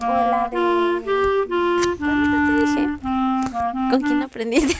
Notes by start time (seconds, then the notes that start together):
0.00 A#3
0.51 F4
1.04 G4
1.47 F4
1.98 D4
3.01 C4
3.51 A#3
3.72 C4
3.99 D4